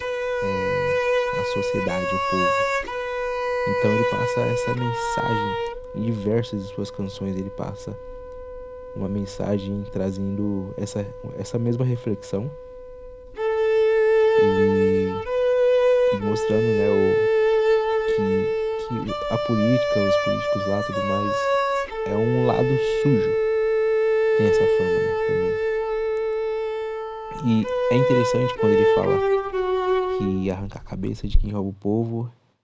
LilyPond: \new Staff \with { instrumentName = "violin" } { \time 4/4 \tempo 4 = 63 b'2 cis''4 b'4~ | b'4 ais'4 b'2~ | b'1~ | b'2 a'2 |
b'4 a'2. | d''2 cis''4 a'4~ | a'1~ | a'4 b'4 a'8 g'8 fis'4 | }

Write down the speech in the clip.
é, a sociedade, o povo. Então ele passa essa mensagem em diversas de suas canções, ele passa uma mensagem trazendo essa, essa mesma reflexão e, e mostrando né, o, que, que a política, os políticos lá tudo mais, é um lado sujo. Tem essa fama, né, também. E é interessante quando ele fala que arrancar a cabeça de quem rouba o povo